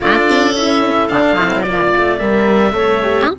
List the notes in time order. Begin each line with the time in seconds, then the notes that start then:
0.00 D4 F4 A4 D5
0.54 C#4 E4 E5
1.07 D4 F5
1.37 C4 E4
1.62 A#3 F4 D5
1.68 D5
1.96 A3
2.18 G3 A#4 E5
2.72 A3 A4 C#5
3.02 G4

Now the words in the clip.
ating paaralan. Ang